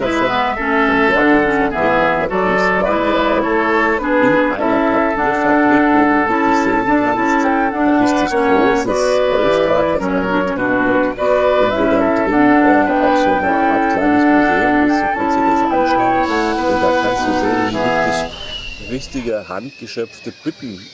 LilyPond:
<<
  \new Staff \with { instrumentName = "flute" } { \time 4/4 \tempo 4 = 105 e''2 fis''4 e''4 | d''2 cis''4 b'4 | e''4 fis''2 a''4~ | a''4 g''8 fis''2 d''8~ |
d''4. cis''4 b'4 d''8~ | d''8 e''4 fis''4 g''4.~ | g''8 fis''4. g''8 a''4 g''8~ | g''8 fis''2~ fis''8 e''4 | }
  \new Staff \with { instrumentName = "oboe" } { \time 4/4 b'4 a'2 gis'4 | a'4 b'4 a'4 gis'4 | a'1~ | a'2 b'8 cis''4 b'8~ |
b'4. ais'4 fis'4 b'8~ | b'4 a'4. b'4 a'8~ | a'2.~ a'8 b'8 | cis''4 b'4. a'8 gis'4 | }
  \new Staff \with { instrumentName = "clarinet" } { \time 4/4 e'8 b8 cis'4 d'8 cis'8 b4 | fis'4 e'2 d'4 | e'4 d'2 e'4 | d'8 e'4 d'4 cis'4 fis'8~ |
fis'8 g'8 e'8 cis'8 d'16 cis'16 d'4 fis'8~ | fis'8 e'4 d'2 e'8~ | e'8 d'2 e'4.~ | e'2 dis'4 b4 | }
  \new Staff \with { instrumentName = "bassoon" } { \time 4/4 gis4 a4 d4 e4 | fis4 gis4 a4 b4 | cis'4 d'2 cis'4 | d'8 cis'4 d'4 ais4 b8~ |
b8 e4 fis4 b,4 b8~ | b8 cis'4 d'4 b4 cis'8~ | cis'8 d'2 cis'4 b8~ | b8 a8 b4 b,4 e4 | }
>>